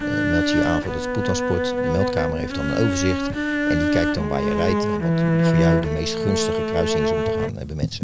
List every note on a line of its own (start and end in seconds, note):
0.00 0.83 D4
0.86 2.50 B3
2.50 3.33 C#4
3.33 4.17 D4
4.17 5.00 G#3
5.00 5.83 E3
5.83 7.49 A3